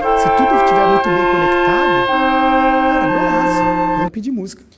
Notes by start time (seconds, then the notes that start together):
0.00 E4 A4 C5 G5
0.50 G4
1.03 F4 A5
2.06 C4 D#4 G5
3.07 F3 A5